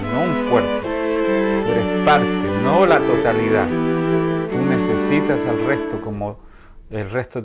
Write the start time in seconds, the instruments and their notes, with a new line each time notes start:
0.00 cello G#3, viola B3, violin E5
0.06 violin B4
0.45 violin D5
0.82 cello A3, viola E4, violin A4 C5
1.27 cello G3
1.66 cello F#3, viola D4, violin D5
2.43 cello G3, violin G4 B4
2.85 cello C#3, viola E4, violin A4
3.26 cello D#3, viola B3, violin F#4
3.68 cello E3, violin E4 G4
4.10 viola A3
4.49 cello F#3, violin D4 F#4
4.91 cello G3
5.31 cello A3, violin E4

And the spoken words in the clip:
no un cuerpo, tú eres parte, no la totalidad. Tú necesitas al resto como el resto